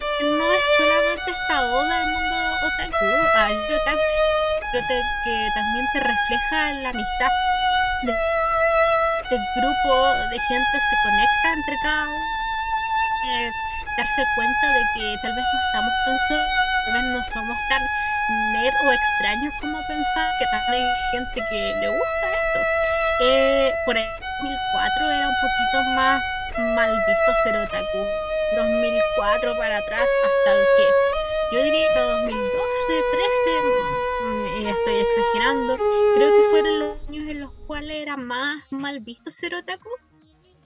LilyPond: \new Staff \with { instrumentName = "violin" } { \time 4/4 \tempo 4 = 52 d''4 fis''4. e''8 dis''4 | gis''2 fis''4 e''4 | fis''4 gis''4 a''2 | gis''4 fis''2 gis''4~ |
gis''4 fis''4. e''4.~ | e''4 fis''2 e''4 | dis''2 cis''4 dis''4 | b'2 ais'4 gis'4 | }